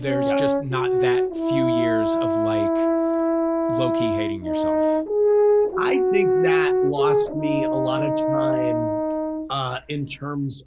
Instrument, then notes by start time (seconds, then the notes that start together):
horn
0.00 C#4
0.70 F#4
1.30 E4
4.42 D#4
5.06 G#4
5.72 F#4
6.95 G#4
7.29 D#4